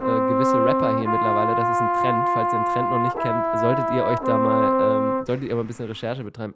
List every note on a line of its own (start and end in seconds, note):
0.00 1.04 C4
1.04 3.15 F4
3.16 4.21 E4
4.21 5.26 C4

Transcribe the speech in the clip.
äh, gewisse Rapper hier mittlerweile. Das ist ein Trend. Falls ihr den Trend noch nicht kennt, solltet ihr euch da mal, ähm, solltet ihr mal ein bisschen Recherche betreiben.